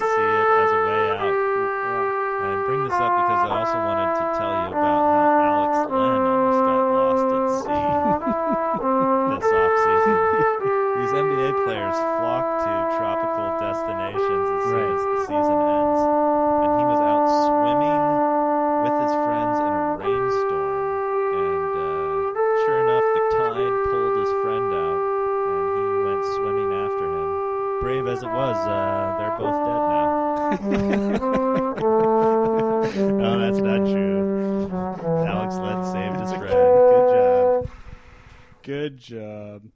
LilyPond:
\new Staff \with { instrumentName = "trombone" } { \time 4/4 \tempo 4 = 51 a'4 g'4. f'8 e'4 | d'4 c'4. d'8 e'8 c'8 | a'4 g'4 e'2 | g'4 d'2.~ |
d'4 g'2 a'4 | g'1 | e'4 d'4 g8 c'8 a4 | g4. fis16 e16 fis4 b4 | }